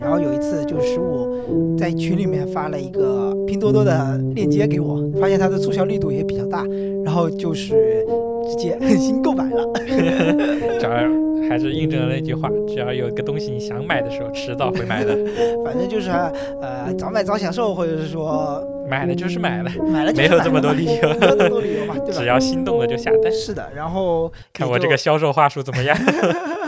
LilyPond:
\new Staff \with { instrumentName = "tuba" } { \time 4/4 \tempo 4 = 82 d'4 b4 e4 fis4 | g4 c4 d4 g4~ | g2~ g8 a8 ais4 | c'4 ais8 c'8 d'8 ais8 dis'4 |
dis4 gis2 cis'4 | fis8 gis8 ais8 b8 cis'4 fis4~ | fis4 cis'4 f4 dis'8 cis'8 | c'8 ais8 gis4 cis'8 c'8 ais8 a8 | }